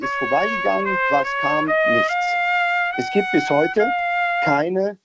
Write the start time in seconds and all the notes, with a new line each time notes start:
0.01 C#5
0.85 C5
1.24 C#5
1.67 D#5
2.08 F5
2.92 F#5
3.78 F5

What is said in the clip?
ist vorbeigegangen, was kam? Nichts. Es gibt bis heute keine